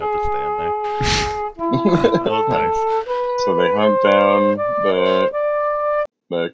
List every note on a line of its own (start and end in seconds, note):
0.00 1.52 G#4
1.55 2.28 E4
2.28 3.03 A4
3.06 3.80 B4
3.80 4.56 C5
4.56 4.94 D5
4.94 5.31 C5
5.31 6.06 D5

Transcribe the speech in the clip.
have to stand there. That was nice. So they hunt down the the